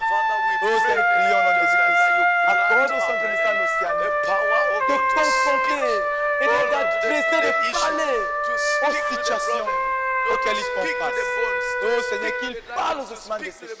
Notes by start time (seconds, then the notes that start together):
0.00 A5
0.95 F5
2.88 E5
3.88 D5
4.79 C5
5.80 D5
6.75 E5
7.73 D5
9.66 C5
10.60 B4